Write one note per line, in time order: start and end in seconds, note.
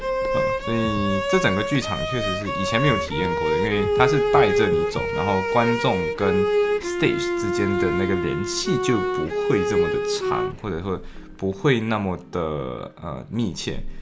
0.00 0.60 C5
0.60 1.81 C#5
1.81 2.43 D#5
2.45 3.07 C#5
3.10 3.70 A#4
3.70 4.92 G#4
4.92 6.16 A#4
6.19 6.81 G#4
6.83 8.64 F4
8.64 9.26 F#4
9.29 10.20 G#4
10.20 10.51 F#4